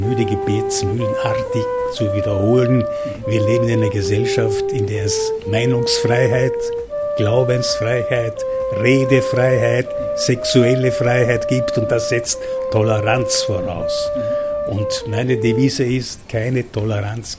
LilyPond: \new Staff \with { instrumentName = "horn" } { \time 4/4 \tempo 4 = 122 g'2 c''4 b'4 | d''2~ d''8 c''4 b'8 | g'2 a'4 ais'4~ | ais'2 d''2~ |
d''4 c''2. | d''4 dis''4 d''2~ | d''4 c''2. | d''2 c''8 ais'8 a'4 | }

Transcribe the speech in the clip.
müde, gebetsmühlenartig zu wiederholen. Wir leben in einer Gesellschaft, in der es Meinungsfreiheit, Glaubensfreiheit, Redefreiheit, sexuelle Freiheit gibt und das setzt Toleranz voraus. Und meine Devise ist keine Toleranz